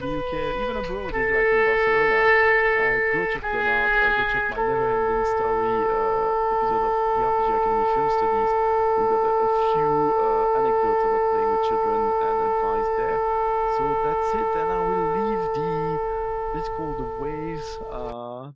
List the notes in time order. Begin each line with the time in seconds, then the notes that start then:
0.00 B4
1.12 A4
3.42 G#4
4.56 A4